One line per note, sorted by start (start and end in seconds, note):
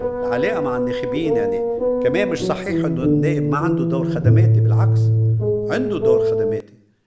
0.00 1.19 B3
1.23 1.79 A#3
1.79 2.39 B3
2.40 2.68 F#3
2.68 2.98 E3
3.01 3.59 D3
3.59 4.19 E3
4.23 5.40 A2
5.40 6.00 G#3
6.00 6.60 A3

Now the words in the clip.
العلاقة مع الناخبين يعني كمان مش صحيح إنه النائب ما عنده دور خدماتي بالعكس عنده دور خدماتي.